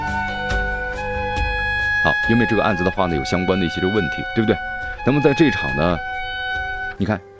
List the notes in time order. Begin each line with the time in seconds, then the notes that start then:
0.00 F#5
0.96 G#5
2.96 F#5
4.98 G#5
5.94 F#5